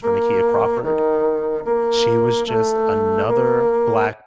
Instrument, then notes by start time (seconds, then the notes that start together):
bassoon
0.02 A#3
0.82 D#3
1.64 A#3
2.47 A3
3.27 A#3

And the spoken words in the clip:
for Nakia Crawford. She was just another black